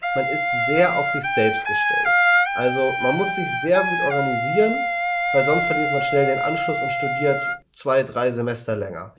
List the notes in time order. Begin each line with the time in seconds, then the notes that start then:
0.01 F5
1.23 G5
1.64 G#5
2.05 F5
2.45 G5
3.72 G#5
4.10 F5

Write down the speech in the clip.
Man ist sehr auf sich selbst gestellt. Also man muss sich sehr gut organisieren, weil sonst verliert man schnell den Anschluss und studiert zwei, drei Semester länger.